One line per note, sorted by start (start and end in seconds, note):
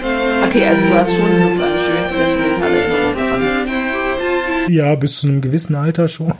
0.00 0.53 A3
0.00 0.52 C4
0.00 0.52 C5
0.00 0.51 F5
0.51 1.03 G3
0.51 1.05 E4
0.51 1.03 A#4
0.51 1.03 G5
1.03 1.55 F3
1.03 2.09 F4
1.03 1.55 A4
1.03 1.58 A5
1.57 2.09 A#3
1.57 2.09 D5
1.57 2.61 G5
2.09 2.61 C4
2.09 2.58 E4
2.09 2.36 C5
2.36 2.62 A#4
2.58 2.84 F4
2.58 3.14 A4
2.58 3.13 F5
2.64 2.89 D4
2.89 3.13 B3
2.89 3.15 D4
3.13 3.39 C4
3.13 3.92 C4
3.13 3.66 G4
3.13 3.40 E5
3.40 3.68 D4
3.40 3.65 F5
3.65 4.20 E4
3.65 4.68 C5
3.65 4.18 G5
3.92 4.18 G4
4.18 4.44 F4
4.18 4.68 F4
4.18 4.68 A5
4.45 4.68 E4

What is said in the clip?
Okay, also du hast schon sozusagen schöne sentimentale Erinnerungen daran. ja, bis zu einem gewissen Alter schon.